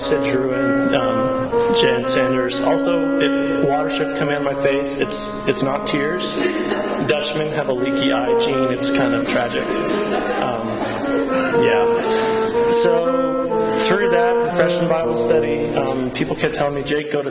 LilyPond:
\new Staff \with { instrumentName = "bassoon" } { \time 4/4 \tempo 4 = 120 cis4 cis'4 c'4 ais4 | c'4 cis'2.~ | cis'4 cis4 gis2~ | gis2.~ gis8 cis'8~ |
cis'8 ais8 c'8 cis'4 gis4.~ | gis2 cis'8 c'8 ais4 | a4 ais4 c'4 a4 | ais4 f4 ais,2 | }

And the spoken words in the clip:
Sid Druin, um, Jan Sanders. Also, if water starts coming out of my face, it's it's not tears. Dutchmen have a leaky eye gene. It's kind of tragic. Um, yeah. So through that, the freshman Bible study, um, people kept telling me, Jake, go to